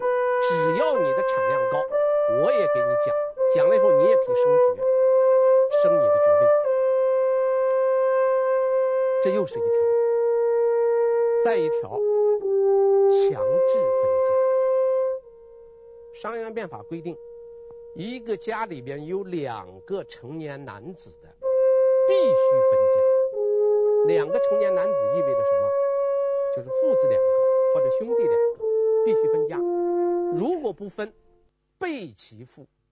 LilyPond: \new Staff \with { instrumentName = "horn" } { \time 4/4 \tempo 4 = 63 b'4 c''4 d''4. c''8~ | c''8 b'8 c''4 d''4 c''4~ | c''2 ais'2~ | ais'8 gis'8 g'4 c''2 |
ais'1~ | ais'2~ ais'8 c''4.~ | c''8 gis'4 cis''2~ cis''8 | c''4. ais'8 a'4 f'4 | }